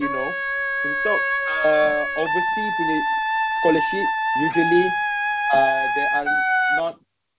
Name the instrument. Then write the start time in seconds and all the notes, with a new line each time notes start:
trumpet
0.00 C#5
2.25 A5
4.52 G#5
6.24 F#5